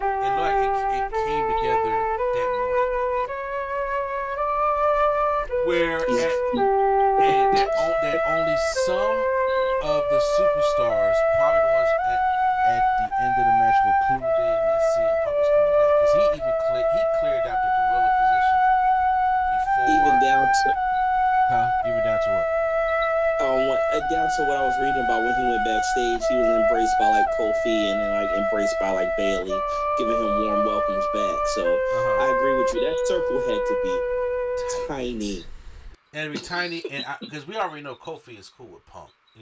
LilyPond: \new Staff \with { instrumentName = "flute" } { \time 4/4 \tempo 4 = 55 g'4 a'4 b'4 cis''4 | d''4 b'4 g'4 e''4 | c''4 d''4 e''4 fis''4 | g''4 e''4 d''4 e''4 |
fis''2 g''4 fis''4 | e''2 fis''2 | e''8 fis''16 g''16 e''2 d''4~ | d''4 c''4 b'2 | }